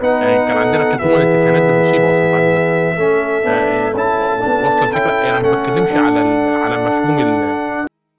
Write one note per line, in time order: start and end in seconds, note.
0.00 0.98 B3
0.00 0.99 D#4
0.00 0.49 B4
0.00 0.98 F#5
0.50 0.98 A4
0.98 2.97 E3
0.98 2.95 B3
0.98 2.95 G#4
0.98 3.93 E5
2.95 3.43 A3
2.95 3.42 C#4
2.95 7.87 A4
3.42 3.92 B3
3.42 3.92 D4
3.93 4.43 C#4
3.93 4.39 E4
3.93 4.92 A5
4.39 4.89 D4
4.45 4.92 B3
4.92 5.41 C#4
4.92 5.41 E4
4.92 5.42 G5
5.41 5.90 A3
5.41 5.90 C#4
5.41 7.87 F#5
5.90 7.86 D4
5.90 7.87 D4